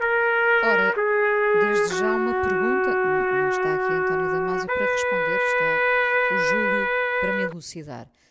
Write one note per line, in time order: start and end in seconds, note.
0.00 0.94 A#4
0.96 1.90 G#4
1.90 4.67 F#4
4.67 7.49 B4